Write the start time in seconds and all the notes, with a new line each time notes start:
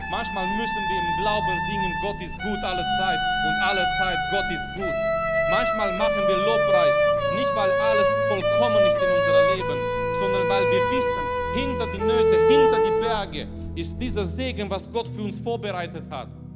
0.00 A5
2.38 F#5
4.80 E5
6.00 D5
7.19 C#5
8.41 D5
8.97 C#5
9.58 B4
11.98 A4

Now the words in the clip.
Manchmal müssen wir im Glauben singen, Gott ist gut alle Zeit und alle Zeit Gott ist gut. Manchmal machen wir Lobpreis, nicht weil alles vollkommen ist in unserem Leben, sondern weil wir wissen, hinter die Nöte, hinter die Berge ist dieser Segen, was Gott für uns vorbereitet hat.